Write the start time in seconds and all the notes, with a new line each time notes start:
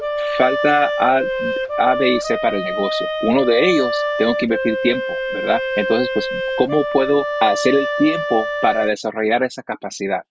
0.00 D5
1.11 C5
1.68 D5
2.23 D#5
3.34 D5
4.48 C5
6.68 D5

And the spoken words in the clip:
falta a, a, B y C para el negocio. Uno de ellos, tengo que invertir tiempo, ¿verdad? Entonces, pues, ¿cómo puedo hacer el tiempo para desarrollar esa capacidad?